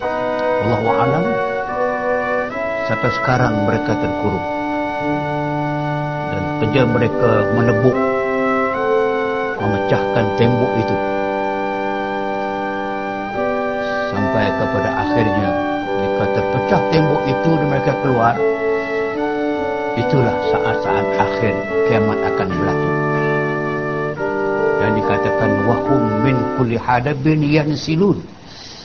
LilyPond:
<<
  \new Staff \with { instrumentName = "trumpet" } { \time 4/4 \tempo 4 = 72 fis''2 d''4 e''4 | fis''1~ | fis''8 d''4 e''4 fis''4 g''8~ | g''1~ |
g''4 a''4. g''4.~ | g''2 e''4 fis''4~ | fis''4 e''2 d''4~ | d''4 ais'4 d''4 a'4 | }
  \new Staff \with { instrumentName = "horn" } { \time 4/4 b'4 cis''4 b'4 a'4~ | a'1~ | a'8 g'2 a'4 b'8~ | b'1 |
d''4 e''4 d''4 b'4~ | b'2 a'2 | b'2 a'8 g'8 fis'4~ | fis'4 g'2~ g'8 fis'8 | }
  \new Staff \with { instrumentName = "trombone" } { \time 4/4 dis'4 cis'8 fis'4. e'4 | d'1~ | d'4. c'2 d'8~ | d'1 |
g'2 fis'4 d'4~ | d'2 cis'4 d'4~ | d'2 cis'4 a4~ | a4 d'2. | }
  \new Staff \with { instrumentName = "tuba" } { \time 4/4 b4 ais4 b4 cis'4 | d'2 d2~ | d8 b4 c'4 a4 g8~ | g1 |
b4 c'4 d'4 g4~ | g2 a4 d'8 cis'8 | b8 a8 g4 a4 d4~ | d4 g8 a8 ais8 c'8 d'8 c'8 | }
>>